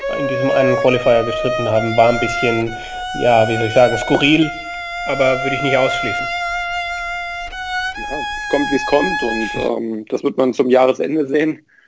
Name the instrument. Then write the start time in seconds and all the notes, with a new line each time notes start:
violin
0.00 C#5
0.87 D#5
1.74 F5
2.66 F#5
4.40 F5
7.51 F#5
7.94 G#5